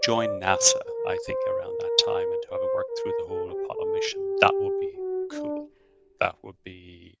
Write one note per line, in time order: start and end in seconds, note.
0.00 0.41 D5
0.43 0.84 C5
0.85 1.24 A#4
1.24 1.64 C5
1.64 2.46 A#4
2.48 2.88 C5
2.88 3.28 A#4
3.28 3.48 A4
3.49 3.69 G4
3.72 4.11 A4
4.11 4.93 G4
4.93 5.30 F#4
5.30 5.71 D4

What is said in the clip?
joined NASA, I think around that time, and to have worked through the whole Apollo mission, that would be cool. That would be